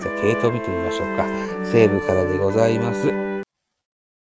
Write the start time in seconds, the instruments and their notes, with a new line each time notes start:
0.00 cello G#3, horn E4 B4, trumpet D5
0.48 cello A3, horn A4, trumpet C5
0.99 cello G3
1.47 cello F#3, horn D4, trumpet D5
1.98 cello D3
2.48 cello G3, horn G4, trumpet B4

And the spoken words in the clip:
じゃあ、系統を見てみましょうか。西部からでございます。